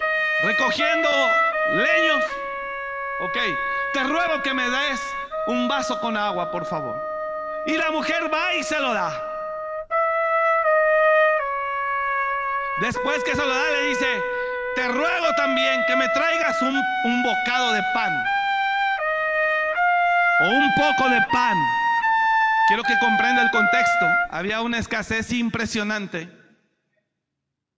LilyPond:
\new Staff \with { instrumentName = "trumpet" } { \time 4/4 \tempo 4 = 79 dis''4 e''4 dis''4 cis''4~ | cis''2. dis''4~ | dis''1~ | dis''4 e''4 dis''4 cis''4~ |
cis''4 b'2. | e''2 fis''2 | g''4 dis''4 f''4 g''4 | ais''4 a''4 g''4 f''4 | }